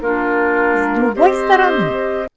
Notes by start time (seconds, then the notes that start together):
0.00 A#3 D4 F4 A#4
1.12 C4 G4 C5 D#5